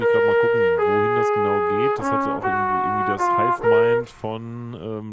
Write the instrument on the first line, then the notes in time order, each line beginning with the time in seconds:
trombone
0.00 A#4
0.78 G#4
2.00 C#4
2.43 F#4
3.18 F4
3.62 A#4